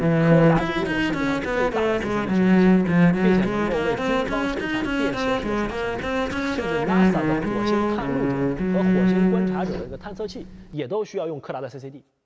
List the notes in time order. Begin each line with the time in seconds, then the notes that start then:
0.00 E3
0.58 E4
0.86 D#4
1.13 C#4
1.44 B3
1.71 A3
2.03 G#3
2.28 F#3
2.88 F3
3.14 F#3
3.44 G#3
3.71 A#3
3.97 C4
4.28 C#4
4.59 D#4
4.85 C#4
5.14 C4
5.42 G#3
5.69 A#3
6.02 C4
6.30 C#4
6.58 A#3
6.86 F#3
7.14 D#3
7.44 G#3
7.98 C#3
8.59 F#3